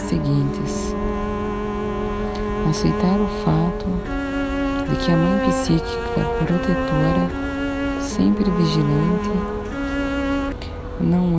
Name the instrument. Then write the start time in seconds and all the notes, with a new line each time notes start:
cello
0.00 G#3
4.06 C#4
4.86 C4
5.66 A#3
6.49 C4
7.30 C#4
8.10 G#3
9.71 C#4